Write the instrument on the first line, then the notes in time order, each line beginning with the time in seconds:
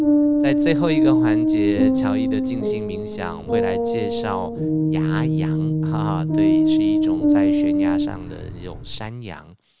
tuba
0.00 D4
0.86 D#4
1.77 C4
2.60 G#3
3.48 A#3
4.56 D#3
6.28 D#4
7.20 D4